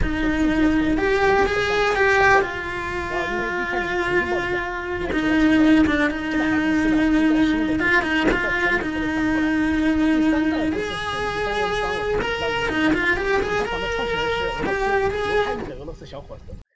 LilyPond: \new Staff \with { instrumentName = "cello" } { \time 4/4 \tempo 4 = 123 dis'2 g'4 gis'4 | g'4 f'2.~ | f'2~ f'8 dis'4. | d'8 dis'2.~ dis'8 |
f'8 dis'8 f'4 dis'2~ | dis'2 gis'2~ | gis'4 ais'4 dis'8 f'8 g'8 gis'8 | ais'2 g'4 gis'4 | }